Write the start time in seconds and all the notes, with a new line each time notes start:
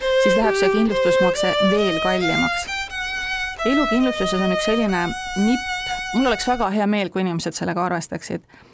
0.00 C5
0.42 G4
0.90 C5
1.34 D5
1.77 D#5
2.20 F5
2.67 G5
2.89 F#5
3.58 E5
4.00 D#5
4.88 F#5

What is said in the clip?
siis läheb see kindlustusmakse veel kallimaks. elukindlustuses on üks selline nipp, mul oleks väga hea meel, kui inimesed sellega arvestaksid,